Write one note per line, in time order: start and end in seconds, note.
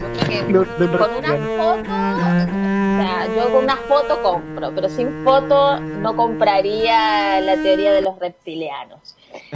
0.00 0.60 A#2
0.65 1.23 A#3
1.23 1.84 A3
1.86 2.16 G3
2.16 2.47 F3
2.51 3.07 G3
3.07 3.69 A3
3.70 4.32 A#3
4.35 6.79 D#3
6.79 8.02 D#4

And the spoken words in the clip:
Yo creo que con una foto O sea, yo con una foto compro, pero sin foto no compraría la teoría de los reptilianos.